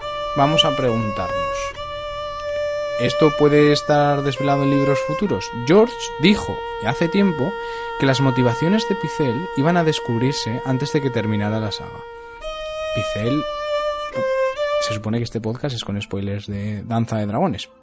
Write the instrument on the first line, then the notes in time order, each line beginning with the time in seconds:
violin
0.00 D5
0.87 C#5
1.75 D5
4.35 C5
5.24 A#4
12.41 D#5
13.25 D5
14.13 C5
14.55 D5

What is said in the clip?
vamos a preguntarnos. ¿Esto puede estar desvelado en libros futuros? George dijo, ya hace tiempo, que las motivaciones de Picel iban a descubrirse antes de que terminara la saga. Picel... Se supone que este podcast es con spoilers de Danza de Dragones.